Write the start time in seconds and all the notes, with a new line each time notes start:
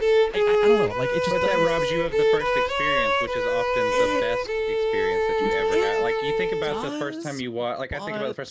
0.00 A4
0.33 G#4
0.90 B4
2.11 A4
2.39 B4
2.68 C#5
3.26 B4
4.46 A4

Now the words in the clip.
I, I, don't know, like, it just but that robs you of the first experience, which is often the It- best experience that you ever had. Like you think about the first time you watch, like I think about the first